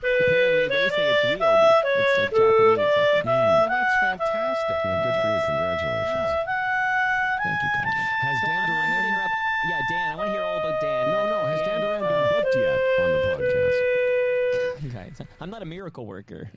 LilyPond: \new Staff \with { instrumentName = "clarinet" } { \time 4/4 \tempo 4 = 130 b'4. cis''8 d''4 e''4 | cis''4 a'4 d''4 e''4 | fis''4 e''2.~ | e''2 fis''2 |
gis''4 a''2.~ | a''2 dis''2~ | dis''2 d''4 c''4~ | c''4 b'2. | }